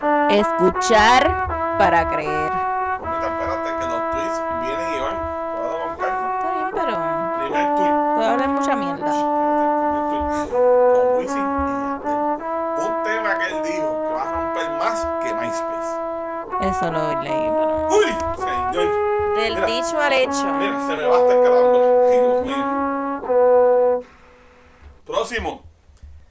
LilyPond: \new Staff \with { instrumentName = "trombone" } { \time 4/4 \tempo 4 = 80 d'8 e'8 fis'4 e'4 fis'4 | e'1 | fis'4 e'4 d'4 cis'4 | d'2 b4 cis'4 |
d'8 e'4. dis'4 e'4~ | e'2 fis'8 e'8 dis'4 | e'8 fis'8 gis'4 e'4 cis'4 | b2 cis'4 b4 | }